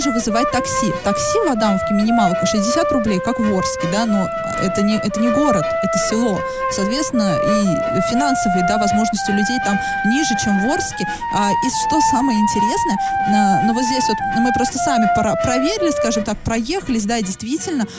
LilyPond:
\new Staff \with { instrumentName = "flute" } { \time 4/4 \tempo 4 = 118 e''8 d''8 c''4 d''4 e''4 | f''8 e''8 d''4 c''2 | e''2 d''4 e''4 | c''2 d''4 e''4 |
f''2 g''2~ | g''4. gis''8 ais''4 a''4 | ais''4. g''4. a''4 | g''4 f''4 e''4 d''4 | }